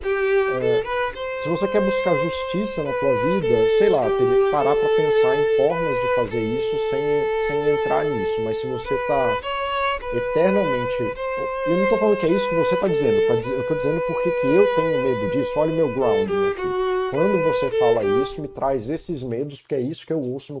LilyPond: \new Staff \with { instrumentName = "violin" } { \time 4/4 \tempo 4 = 105 g'4 a'8 b'8 c''2~ | c''4 b'4 a'4 g'4 | a'2 b'4 a'4~ | a'2.~ a'8 b'8~ |
b'8 cis''4 b'2 c''8~ | c''4. b'4 a'4 b'8~ | b'1 | a'8 g'8 fis'4 b'4 a'8 g'8 | }